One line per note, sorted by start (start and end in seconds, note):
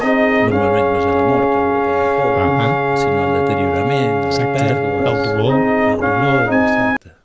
0.00 0.51 C4
0.00 0.50 D#4
0.00 6.97 G#4
0.00 0.50 D#5
0.50 5.46 C#4
0.50 2.47 C#4
0.50 5.46 F5
2.47 4.95 C#3
4.99 5.47 C#4
5.47 5.97 C4
5.47 5.98 D#4
5.47 5.97 D#5
5.99 6.49 C#4
5.99 6.45 C#4
5.99 6.50 F5
6.45 6.97 C4
6.45 6.95 D#4
6.45 6.97 G#5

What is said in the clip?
normalment no és a la mort el que tenen por, uh -huh. sinó al deteriorament, a les exacte, pèrdues... al dolor. Al dolor, exacte,